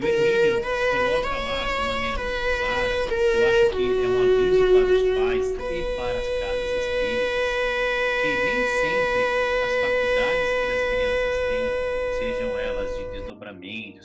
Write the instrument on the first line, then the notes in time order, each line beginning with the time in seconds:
viola
0.01 A#4
0.63 B4
1.23 C#5
2.16 B4
3.10 A#4
3.72 F#4
5.59 B4